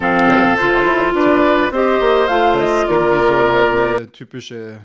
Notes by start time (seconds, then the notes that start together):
0.00 F3 C4 A4 F5
0.56 F4 C5
0.83 E4
1.13 D4 B4 D5
1.70 C4 G4 C5 D#5
2.00 A#3
2.27 A3 F4 F5
2.58 D#5
2.86 A#3 A#4 D5